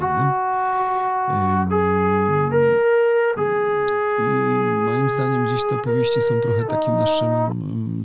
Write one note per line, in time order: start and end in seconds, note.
0.00 1.67 F#4
1.70 2.51 G#4
2.51 3.34 A#4
3.36 5.85 G#4
5.85 6.67 A#4
6.67 7.51 D#4